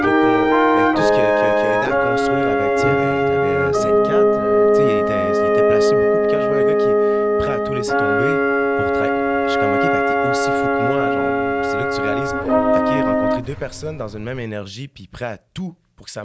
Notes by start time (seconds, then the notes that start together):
0.00 D#4 G4 A#4 G5
0.51 F4
0.93 G#3 D#4 C5 G#5
1.85 C#4 G#4 F5
2.82 C#3
3.72 G#3 C4 D#5
7.86 C#4 F5
12.45 C4 D#4 D#5